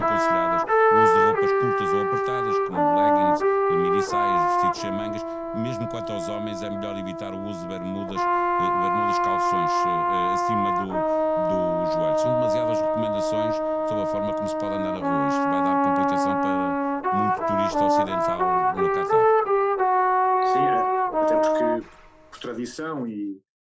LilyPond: \new Staff \with { instrumentName = "trombone" } { \time 4/4 \tempo 4 = 88 e'4 a'4 g'2 | d'4 g'4 f'4 e'4~ | e'1 | f'1 |
dis'1~ | dis'2 cis'2~ | cis'4 fis'8 e'8 d'8 e'8 fis'8 g'8 | a'8 g'8 fis'2 dis'4 | }